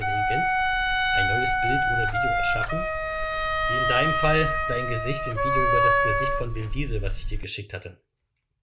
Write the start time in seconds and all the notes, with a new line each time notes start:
0.00 F#5
2.13 F5
2.68 D#5
5.35 C#5